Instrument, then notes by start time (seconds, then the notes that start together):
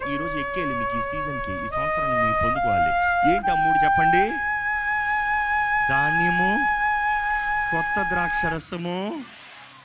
flute
0.00 C#5
1.71 D#5
2.55 F5
3.42 G5
4.25 G#5